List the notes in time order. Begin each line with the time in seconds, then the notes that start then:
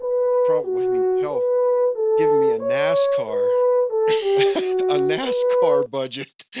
0.00 B4
0.63 F#4
1.30 B4
1.95 A4
2.59 C#5
3.27 B4
3.90 A4
4.21 G4
4.53 F#4
5.23 B4